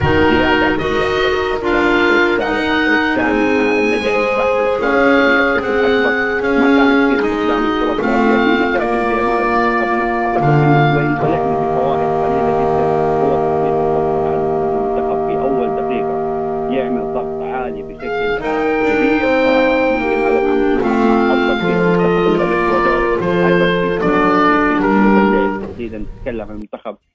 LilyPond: <<
  \new Staff \with { instrumentName = "oboe" } { \time 4/4 \tempo 4 = 75 ais'4 dis''4 f''4 fis''4 | gis''2 f''4 fis''4 | f''4 dis''4 f''4 d''4~ | d''4 f''4 dis''2~ |
dis''1~ | dis''2~ dis''8 f''8 g''4~ | g''2 f''4. dis''8 | d''4 c''4 d''4 ais'4 | }
  \new Staff \with { instrumentName = "horn" } { \time 4/4 fis'4 ais'2. | gis'4 c''4 cis''4 gis'4~ | gis'4. fis'8 f'2~ | f'2 g'2~ |
g'1~ | g'2~ g'8 gis'8 ais'4 | c''4 g'4 f'4 a'4 | ais'4 a'2 g'4 | }
  \new Staff \with { instrumentName = "clarinet" } { \time 4/4 dis'4 fis'4 f'4 dis'4~ | dis'4 gis'2. | cis'4 dis'4 c'4 ais4~ | ais1~ |
ais1~ | ais2. dis'4~ | dis'4. d'8 c'4 f'4~ | f'2 d'2 | }
  \new Staff \with { instrumentName = "double bass" } { \time 4/4 dis4 dis'4 d'4 dis'4 | c'4 gis4 cis'4 c'4 | cis'4 gis4 a4 ais4~ | ais4 d4 dis2~ |
dis1~ | dis2. dis'8 d'8 | c'4 ais4 a4 f4 | ais4 f4 fis4 g4 | }
>>